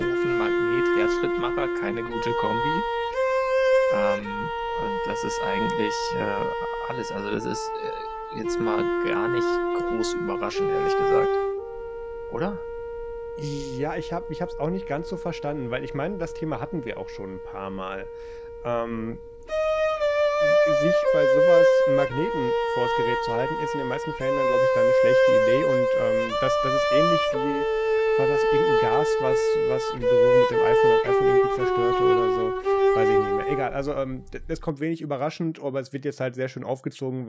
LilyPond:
\new Staff \with { instrumentName = "violin" } { \time 4/4 \tempo 4 = 57 f'2 ais'4 c''4 | ais'2. a'4 | f'2 g'4 ais'4~ | ais'1~ |
ais'2~ ais'8 dis''8 d''4 | c''4 ais'2 c''4~ | c''4 d''4 a'2~ | a'8 b'8 a'8 g'8 fis'4 g'4 | }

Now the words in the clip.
rufen, Magnet, Herzschrittmacher, keine gute Kombi. Ähm, und das ist eigentlich äh, alles. Also das ist äh, jetzt mal gar nicht groß überraschend, ehrlich gesagt. Oder? Ja, ich habe ich hab's auch nicht ganz so verstanden, weil ich meine, das Thema hatten wir auch schon ein paar Mal. Ähm, sich bei sowas einen Magneten vors Gerät zu halten, ist in den meisten Fällen dann, glaube ich, da eine schlechte Idee. Und ähm, das, das ist ähnlich wie, ach, war das irgendein Gas, was, was in Berührung mit dem iPhone das iPhone irgendwie zerstörte oder so? Weiß ich nicht mehr. Egal, also ähm, das kommt wenig überraschend, aber es wird jetzt halt sehr schön aufgezogen,